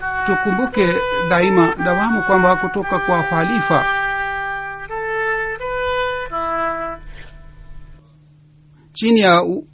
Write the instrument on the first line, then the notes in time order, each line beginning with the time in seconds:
oboe
0.00 F#4
0.72 B4
1.40 A4
1.77 G4
2.07 F#4
2.82 G4
4.88 A4
5.59 B4
6.30 E4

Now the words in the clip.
tukumbuke daima dawamu kwamba kutoka kwa khalifa. Chini ya